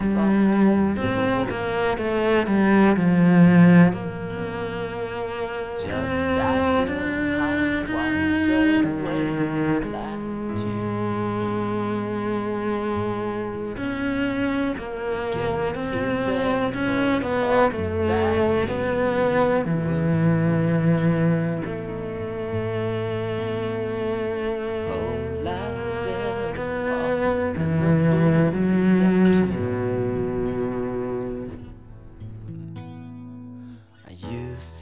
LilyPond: \new Staff \with { instrumentName = "cello" } { \time 4/4 \tempo 4 = 61 g4 c'8 ais8 a8 g8 f4 | ais2 c'4 d'4 | dis'4 dis4 gis2~ | gis2 cis'4 ais4 |
c'4 cis'8 b8 a4 b4 | e2 a2~ | a2 ais4 b4 | e4 fis4 b,2 | }